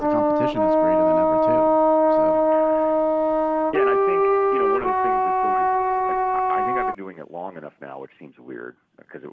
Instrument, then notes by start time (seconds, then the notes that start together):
trombone
0.00 D4
0.53 D#4
3.74 G4
4.83 F#4